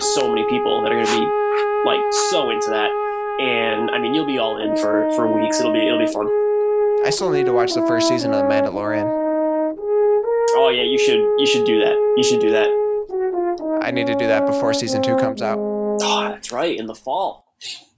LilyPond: \new Staff \with { instrumentName = "horn" } { \time 4/4 \tempo 4 = 117 gis'1~ | gis'1~ | gis'4 dis'2. | gis'2 fis'4 e'4 |
cis'4 dis'2 gis'4 | ais'4 gis'2.~ | gis'4. fis'8 f'8 dis'8 cis'4~ | cis'4 c'4 gis2 | }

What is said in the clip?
so many people that are going to be like so into that, and I mean, you'll be all in for for weeks. It'll be it'll be fun. I still need to watch the first season of The Mandalorian. Oh yeah, you should you should do that. You should do that. I need to do that before season two comes out. Oh, that's right, in the fall.